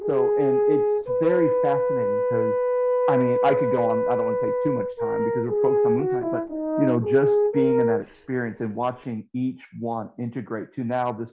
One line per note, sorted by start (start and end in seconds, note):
0.00 1.02 G#4
1.06 4.98 B4
4.98 5.48 A#4
5.48 5.98 G#4
5.98 6.21 F#4
6.21 6.47 E4
6.49 7.00 D#4
7.02 7.53 G#4
7.53 8.04 A#4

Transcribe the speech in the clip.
So, and it's very fascinating because, I mean, I could go on, I don't want to take too much time because we're focused on Moon Knight but, you know, just being in that experience and watching each one integrate to now this